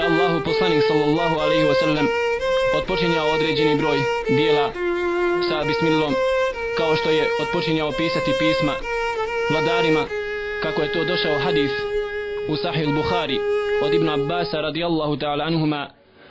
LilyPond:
\new Staff \with { instrumentName = "violin" } { \time 4/4 \tempo 4 = 131 g'4 a'4. ais'8 c''4~ | c''16 ais'4 c''4 ais'4. a'16~ | a'16 ais'4 a'4 f'4.~ f'16~ | f'16 ais'4 c''4 ais'4.~ ais'16~ |
ais'4~ ais'16 c''2 ais'8. | a'16 ais'4.~ ais'16 gis'2~ | gis'1 | ais'4 gis'2. | }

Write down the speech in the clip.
Allahu poslanik sallallahu alaihi wasallam otpočinjao određeni broj dijela sa bismilom kao što je otpočinjao pisati pisma vladarima kako je to došao hadis u sahih Bukhari od Ibn Abbasa radijallahu ta'ala anhuma